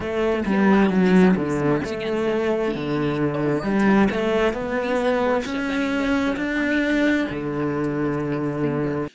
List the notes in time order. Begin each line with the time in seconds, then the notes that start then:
0.00 A3
0.45 G3
0.89 F#3
1.36 D3
1.84 A3
2.74 D3
3.62 G3
4.10 A3
4.53 B3
5.45 C#4
6.36 D4
7.29 D3